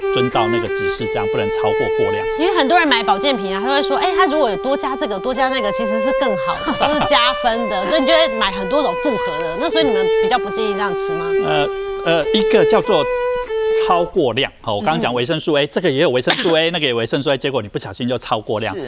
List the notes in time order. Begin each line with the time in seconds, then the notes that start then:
0.00 G4
0.33 F4
0.66 G4
0.98 A4
2.86 G4
5.34 C5
6.57 D5
7.53 C5
8.48 B4
9.70 A4
10.34 G4
12.23 A4
12.83 B4
13.47 A4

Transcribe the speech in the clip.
遵照那个指示，这样不能超过过量。因为很多人买保健品啊，他会说，哎，他如果有多加这个，多加那个，其实是更好的，都是加分的。所以你就会买很多种复合的。那所以你们比较不建议这样吃吗？呃呃，一个叫做。超过量，好，我刚刚讲维生素 A，这个也有维生素 A， 那个有维生素 A，结果你不小心就超过量。